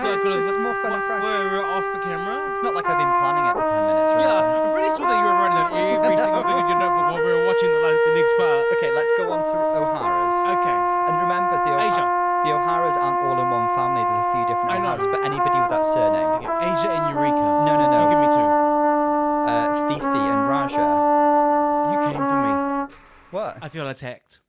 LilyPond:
\new Staff \with { instrumentName = "trombone" } { \time 4/4 \tempo 4 = 84 g'1 | f'4 dis'2 f'4 | dis'4 f'4 ais'2~ | ais'4 dis'4 f'2~ |
f'1~ | f'4 g'8 f'8 dis'4 e'4 | d'1 | cis'4 d'2 cis'4 | }